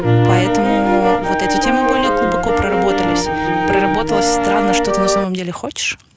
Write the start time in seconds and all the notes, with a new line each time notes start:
0.00 A#2 D4 F4 A#4
0.43 A#3 A#4 F5
0.62 C4 D#4
0.83 D4 F4
1.02 A#3 D4
1.21 D#4 G5
1.45 D4
1.62 C4 C5
1.82 A#3
2.03 G#3 F5
2.22 F3
2.45 A#3 D4 A#4
2.63 G#3 C4
2.83 G3 D4
3.05 F3
3.24 D#3 D#4 G5
3.45 F3
3.66 G3
3.88 D#3
4.07 A#3 D4 F5
4.86 G4 D5